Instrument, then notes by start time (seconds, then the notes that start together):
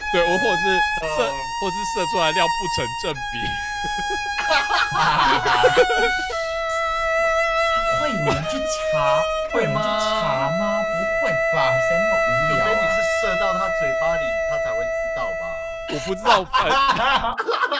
violin
0.00 G#5
1.02 A#5
3.15 G#5
5.29 F#5
6.31 E5
8.42 D#5
9.49 E5